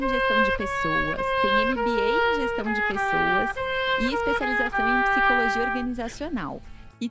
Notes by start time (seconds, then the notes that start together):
0.00 C5
0.59 C#5
1.17 C5
1.75 A#4
2.64 G#4
2.94 G4
3.56 C5
4.11 A#4
4.40 G#4
4.72 G4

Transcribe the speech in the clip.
em gestão de pessoas, tem MBA em gestão de pessoas e especialização em psicologia organizacional e